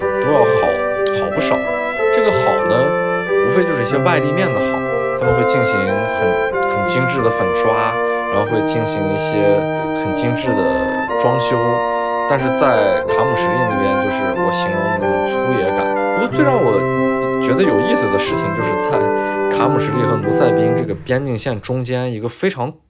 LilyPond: <<
  \new Staff \with { instrumentName = "trumpet" } { \time 4/4 \tempo 4 = 92 d''2 e''2 | d''2 e''2 | f''4 g''4 f''4 d''4~ | d''4 g''2. |
a''4 ais''2 g''4 | a''4 g''4 a''4 g''4~ | g''8 f''8 e''2 d''4 | c''4 b'4 a'4 g'4 | }
  \new Staff \with { instrumentName = "horn" } { \time 4/4 b'8 c''8 d''2 c''4~ | c''4 b'4 c''2~ | c''2. ais'4~ | ais'1 |
c''4 d''2 c''4~ | c''1 | b'4 g'2.~ | g'8 a'4 g'4 fis'8 e'4 | }
  \new Staff \with { instrumentName = "trombone" } { \time 4/4 g'2~ g'8 e'8 a'4~ | a'4 g'2. | c'4 e'4 f'2~ | f'4 dis'2.~ |
dis'4 f'2 e'4 | f'4. e'8 f'8 e'8 d'8 c'8 | d'4 c'2 d'4 | e'8 d'2 c'8 b4 | }
  \new Staff \with { instrumentName = "tuba" } { \time 4/4 g8 a8 b8 g8 c'8 b8 a8 g8 | f4 g4 c4 c'8 ais8 | a4 ais8 a8 g8 f8 ais4~ | ais4 dis2 dis'8 d'8 |
c'4 ais2 c'8 ais8 | a8 f8 c'4 f4 g4~ | g4 c4 c'4 b4 | e8 fis8 g4 d4 e4 | }
>>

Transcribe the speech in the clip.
都要好好不少。这个好呢，无非就是一些外立面的好。他们会进行很很精致的粉刷，然后会进行一些很精致的装修，但是在卡姆什利那边，就是我形容的那种粗野感。不过最让我觉得有意思的事情，就是在卡姆什利和努塞宾这个边境线中间一个非常